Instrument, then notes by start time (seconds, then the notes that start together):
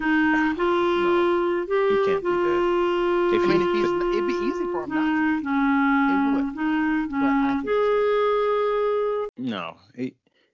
clarinet
0.00 D#4
0.56 F4
1.67 G4
2.21 F4
4.87 D#4
5.41 C#4
6.53 D#4
7.08 C#4
7.63 G#4